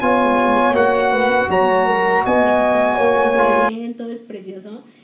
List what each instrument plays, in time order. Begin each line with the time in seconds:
0.00 tuba B3, trombone F4, horn C#5, trumpet G#5
0.71 tuba A#3, trombone F#4, trumpet F#5
1.11 horn B4
1.49 tuba F#3, horn C#5, trumpet A#5
1.85 horn A#4
2.25 tuba B3, horn D#5, trumpet G#5
2.95 tuba A#3, horn C#5
3.37 trombone F4